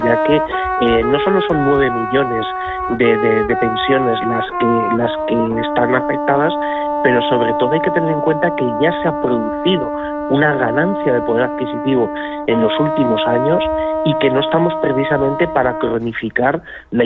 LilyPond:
\new Staff \with { instrumentName = "trombone" } { \time 4/4 \tempo 4 = 120 dis'4 fis'4 gis'4 fis'4~ | fis'2 gis'4 fis'4~ | fis'4 f'4 dis'4 d'4~ | d'1~ |
d'1~ | d'1~ | d'4 dis'2.~ | dis'1 | }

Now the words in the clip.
ya que eh, no solo son nueve millones de, de, pensiones las que, las que están afectadas, pero sobre todo hay que tener en cuenta que ya se ha producido una ganancia de poder adquisitivo en los últimos años y que no estamos precisamente para cronificar la